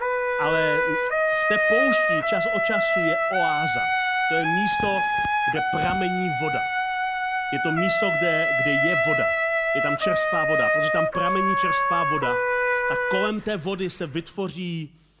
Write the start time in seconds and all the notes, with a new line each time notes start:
0.00 B4
1.10 D#5
2.21 E5
3.32 F#5
4.42 G#5
5.55 F#5
7.76 E5
10.00 D#5
11.13 C#5
12.21 B4